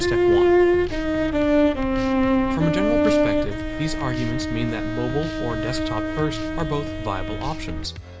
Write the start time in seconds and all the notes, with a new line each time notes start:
0.00 F4
0.91 D#4
1.32 D4
1.75 C4
2.59 D4
3.49 D#4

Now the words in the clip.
step 1. From a general perspective, these arguments mean that mobile or desktop first are both viable options,